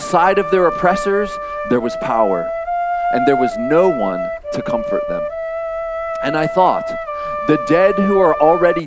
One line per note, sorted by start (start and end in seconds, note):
0.00 1.76 D5
1.78 2.64 E5
2.64 3.50 F5
3.50 4.38 E5
4.43 5.29 D5
5.29 7.05 E5
7.05 8.80 D5